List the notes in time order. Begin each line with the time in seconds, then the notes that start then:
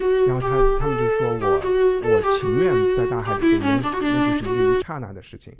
0.00 F#4
0.40 G4
0.80 A4
1.41 G4
1.62 F#4
2.03 A4
2.23 G4
2.40 F#4
3.26 G4
3.41 E4
3.60 C#4
3.83 D4
3.93 F#4
4.00 D4
4.45 F#4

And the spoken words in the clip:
然后他他们就说我。我情愿在大海里被淹死，那就是一个一刹那的事情。